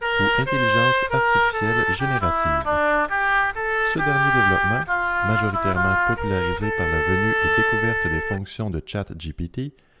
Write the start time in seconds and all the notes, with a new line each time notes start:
0.01 A#4
0.46 C5
1.10 A#4
1.52 A4
1.99 G4
2.20 E4
2.64 D4
3.09 G4
3.55 A4
3.97 G4
4.87 F4
5.53 E4
5.74 F4
6.16 A#4
6.61 A4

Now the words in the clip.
ou intelligence artificielle générative. Ce dernier développement, majoritairement popularisé par la venue et découverte des fonctions de ChatGPT,